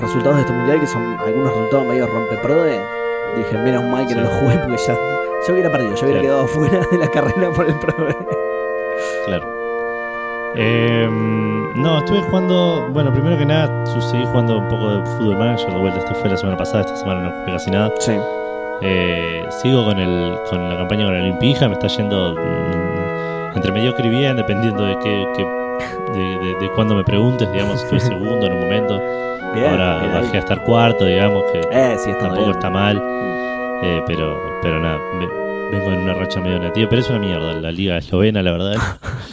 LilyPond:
<<
  \new Staff \with { instrumentName = "trumpet" } { \time 4/4 \tempo 4 = 51 c''4 f''2 g''4 | f''8 dis''8 d''2 dis''4 | d''4 c''2 ais'4~ | ais'4 f''4 fis''2 |
e''8 fis''2~ fis''8 e''4 | fis''4 dis''4 cis''4 b'4 | dis''8 e''8 fis''4 e''4 dis''8 cis''8 | dis''4 cis''4 dis''4 b'4 | }
  \new Staff \with { instrumentName = "horn" } { \time 4/4 a'4 c''4 d''4 dis''8 d''8 | c''4 ais'2 c''4 | ais'2 a'4 f'4~ | f'4 ais'4 cis''4 b'4~ |
b'4 cis''4 b'2 | cis''4 b'4 ais'4 fis'4~ | fis'4 ais'4 b'4 fis'4~ | fis'8 b'8 ais'2 gis'4 | }
  \new Staff \with { instrumentName = "trombone" } { \time 4/4 f'2 ais'4~ ais'16 dis'16 ais'8 | f'1~ | f'4 g'4 f'8 dis'8 d'4~ | d'2 cis'4 dis'4 |
e'2 dis'4 gis'4 | fis'2~ fis'8 e'8 dis'4 | b4 cis'4 b4 fis'4~ | fis'4 e'4 dis'2 | }
  \new Staff \with { instrumentName = "tuba" } { \time 4/4 f4 a4 ais8. gis16 g4 | a4 ais2 a4 | ais4 dis4 f4 ais,4~ | ais,4 ais2 a4 |
gis4 a4 b4 e4 | ais4 b4 fis4 b,4 | b4 fis4 gis4 ais4 | b4 fis4 g4 gis4 | }
>>